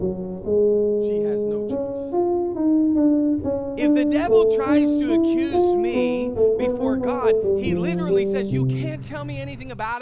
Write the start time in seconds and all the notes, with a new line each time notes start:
0.00 F#3
0.45 G#3
1.69 C#4
2.12 F4
2.54 D#4
2.95 D4
3.43 C#4
3.79 D4
4.27 A3
4.65 D4
5.07 E4
5.52 F4
5.93 B3
6.35 A3
6.59 B3
6.79 C4
7.00 B3
7.21 A3
7.42 G3
7.65 F3
8.07 G3
8.50 C3